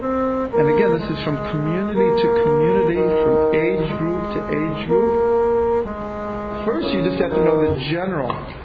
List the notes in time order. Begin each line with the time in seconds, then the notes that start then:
0.00 C4
0.51 A#3
0.98 G#3
1.94 A#3
2.93 D#3
3.88 G#3
4.88 A#3
5.84 G#3
6.78 C#3
7.29 D#3